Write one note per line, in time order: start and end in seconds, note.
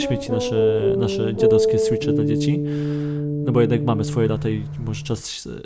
0.00 0.27 C#4
0.29 0.54 B3
0.54 0.80 A3
0.80 1.34 G3
1.37 2.01 A3
2.01 4.17 D3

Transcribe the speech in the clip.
śmieci nasze, nasze dziadowskie switche dla dzieci no bo jednak mamy swoje lata i może czas